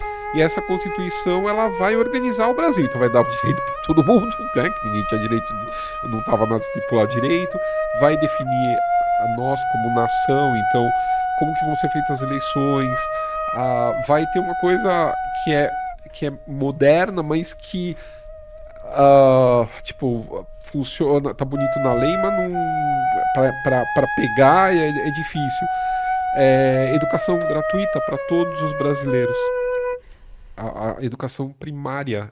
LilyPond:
\new Staff \with { instrumentName = "flute" } { \time 4/4 \tempo 4 = 64 gis'4.~ gis'16 ais'16 b'4 cis''4 | dis''2. cis''4 | dis''4 f''4 fis''2~ | fis''4 dis''4. e''8 fis''4~ |
fis''4 dis''2.~ | dis''2. e''4 | fis''4 gis''2 fis''4~ | fis''8 e''8 dis''4 cis''4 b'4 | }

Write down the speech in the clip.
E essa Constituição ela vai organizar o Brasil. Então vai dar o direito para todo mundo, né? que ninguém tinha direito, não estava nada estipulado direito. Vai definir a nós como nação, então como que vão ser feitas as eleições. Uh, vai ter uma coisa que é, que é moderna, mas que Uh, tipo, funciona, tá bonito na lei, mas não. para pegar é, é difícil. É, educação gratuita para todos os brasileiros a, a educação primária.